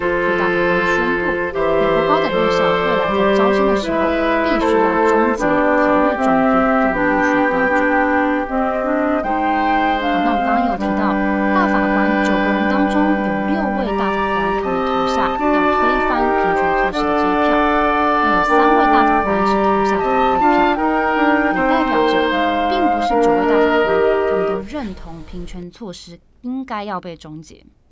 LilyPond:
<<
  \new Staff \with { instrumentName = "flute" } { \time 4/4 \tempo 4 = 78 c''2 e''4 d''4~ | d''4 e''4 c''4 d''4 | e''4 g''2 dis''4 | g''4 f''4 g''2~ |
g''2 ais''4 a''4~ | a''4 g''4 fis''2 | g''4 ais''4 a''4 g''4~ | g''4 f''4. dis''4. | }
  \new Staff \with { instrumentName = "oboe" } { \time 4/4 a'2 c''2~ | c''4 b'4 a'4 g'4~ | g'1 | c''2 b'2~ |
b'2 d''4 dis''4 | d''4 ais'8 c''8 d''2~ | d''2 dis''8 f''8 ais'4 | c''2 ais'2 | }
  \new Staff \with { instrumentName = "clarinet" } { \time 4/4 f'2 g'4 a'4 | g'4 e'2 d'4 | c'4 d'8. c'16 d'4 c'8 d'8 | dis'4 d'8 c'8 d'2~ |
d'2 g'2 | fis'4 g'4 a'2 | d'4 g'4. f'8 dis'4~ | dis'2 d'4 g'4 | }
  \new Staff \with { instrumentName = "bassoon" } { \time 4/4 f2 e4 f4 | g4 gis4 a4 b4 | c'4 b2 c'4 | gis2 g2~ |
g2. c'4 | d'8 dis'4. d'2 | ais8 a8 g4 c'8 d'8 dis'8 d'8 | c'8 ais8 gis4 ais4 dis4 | }
>>